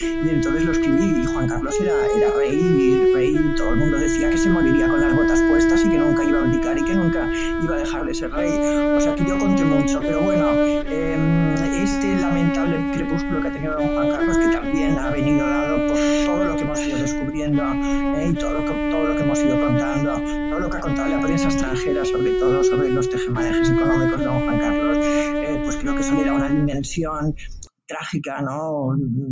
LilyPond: \new Staff \with { instrumentName = "viola" } { \time 4/4 \tempo 4 = 72 e'2 gis'4 fis'4 | e'1~ | e'2 d'4 cis'4 | d'4 cis'2.~ |
cis'8 d'8 e'8 cis'8 d'2~ | d'4 cis'4 d'2~ | d'4 cis'4 fis'2 | e'4 d'2 cis'4 | }